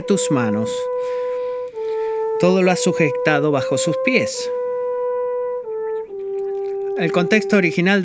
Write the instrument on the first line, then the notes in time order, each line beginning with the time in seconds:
horn
0.00 B4
1.73 A4
2.60 B4
3.48 C5
4.33 B4
5.63 A4
6.08 G4